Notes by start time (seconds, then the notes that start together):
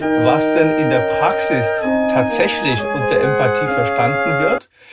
0.00 D#4 A#4 D#5 G5
0.91 C#4
1.82 C4 D#4 G#5
2.29 A#3
2.74 G#3 G#4 C#5
3.00 C5
3.22 F#5
3.67 C#4 C#5 F5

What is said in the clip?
was denn in der Praxis tatsächlich unter Empathie verstanden wird,